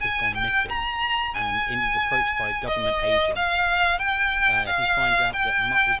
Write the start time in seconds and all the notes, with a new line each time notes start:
0.00 G#5
0.34 G5
0.68 A#5
1.34 G#5
2.66 D#5
3.35 F5
3.98 G5
4.65 F5
5.32 G5